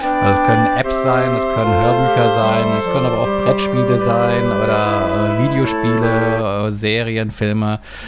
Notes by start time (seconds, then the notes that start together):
0.00 B3 D4 D5 G5
0.82 C4 G4 C5 E5
1.61 A3 F4 F5
2.02 G4
2.38 G3 A4 E5
2.83 F3 D5
3.21 G3 G4
3.99 B4
4.81 G#3 E4 E5
5.62 A3 A4 C#5
6.01 G4